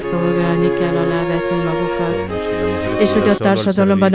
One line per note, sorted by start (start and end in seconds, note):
0.00 1.13 C#3
0.00 2.28 F4
0.00 1.14 G#4
0.00 2.29 C#5
1.15 2.26 A#3
1.15 2.28 A#4
2.26 3.38 C4
2.26 3.38 D#4
2.26 2.84 G#4
2.26 3.38 D#5
2.86 3.38 F#4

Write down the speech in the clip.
szolgálni kell, alávetni magukat, és hogy a társadalomban